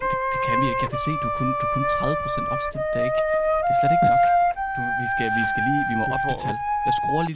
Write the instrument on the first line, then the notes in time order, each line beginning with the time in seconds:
flute
0.00 C5
0.91 D5
2.73 D#5
3.62 F5
4.55 G5
6.37 G#5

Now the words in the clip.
det, det, kan vi ikke. Jeg kan se, du er kun, du er kun 30% opstemt. Det er, ikke, det er slet ikke nok. Du, vi, skal, vi skal lige, vi må op det tal. Jeg skruer lige